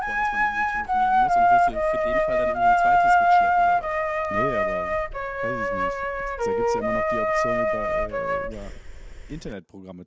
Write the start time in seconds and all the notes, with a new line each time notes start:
0.00 G#5
0.86 F#5
1.28 F5
1.72 D#5
2.54 F5
3.81 D#5
5.13 C#5
6.38 A#4
6.80 D#5
8.10 C#5